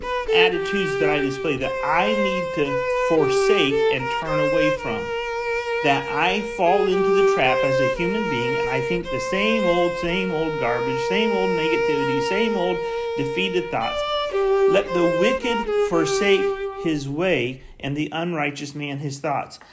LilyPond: \new Staff \with { instrumentName = "violin" } { \time 4/4 \tempo 4 = 113 b'8 a'8 g'2 c''4~ | c''4 b'4 g'4 a'8 ais'8 | c''4 ais'2.~ | ais'8 gis'8 g'4 c''4 ais'4~ |
ais'4 c''2 ais'4~ | ais'1~ | ais'2 d''4 g'4 | c''4 ais'8 gis'8 g'2 | }